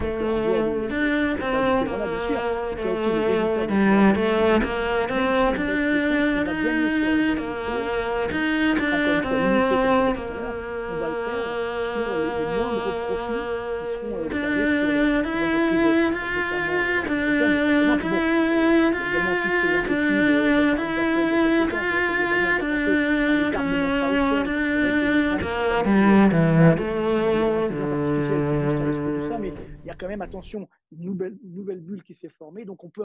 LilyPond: \new Staff \with { instrumentName = "cello" } { \time 4/4 \tempo 4 = 65 a4 d'8 c'8 ais4 a4 | g8 a8 ais8 c'8 d'4 dis'4 | ais4 dis'8 d'8 c'4 ais4~ | ais2.~ ais8 d'8~ |
d'8 e'4 f'4 d'4 e'8~ | e'8 f'4 d'4 e'4 f'8~ | f'8 d'4 cis'4 d'4 ais8 | g8 e8 a4 d2 | }